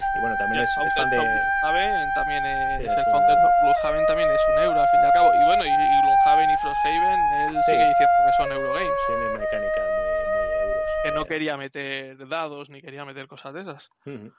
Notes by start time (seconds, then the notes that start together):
0.00 G5
2.85 F5
3.76 D#5
4.67 F5
5.64 G5
6.57 G#5
7.53 F5
8.43 C#5
9.37 D#5